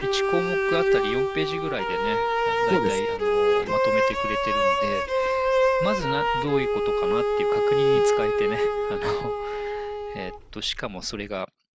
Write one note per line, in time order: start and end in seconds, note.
0.00 1.77 G4
1.77 3.19 A#4
3.19 3.66 G#4
3.67 4.13 C5
4.13 5.07 C#5
5.07 6.00 C5
6.00 6.47 A#4
6.47 10.36 G#4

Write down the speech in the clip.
1項目あたり4ページぐらいでね、だいたい、あの、はい、まとめてくれてるんで、まずな、どういうことかなっていう確認に使えてね、 あの、えー、っと、しかもそれが、